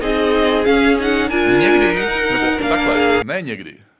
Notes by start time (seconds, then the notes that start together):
0.00 C4 D#4 G#4 D#5
0.64 C#4 F5
0.99 D#4 F#5
1.29 D4 F4 A#4 G#5
1.94 D#4 F#5
2.57 A#3 D4 F5
2.92 G#4